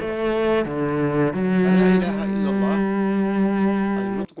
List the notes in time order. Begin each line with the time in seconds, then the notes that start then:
0.00 A3
0.65 D3
1.33 F#3
2.04 G3